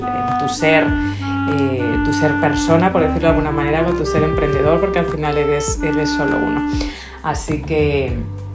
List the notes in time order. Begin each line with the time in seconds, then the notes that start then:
0.00 B3
0.57 D4
1.19 C#4
1.75 D4
2.90 C4
3.19 D4
3.47 E4
3.75 F4
4.02 G4
5.20 A4
5.76 D4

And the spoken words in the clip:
tu ser... Eh, tu ser persona, por decirlo de alguna manera, con tu ser emprendedor, porque al final eres, eres solo uno. Así que,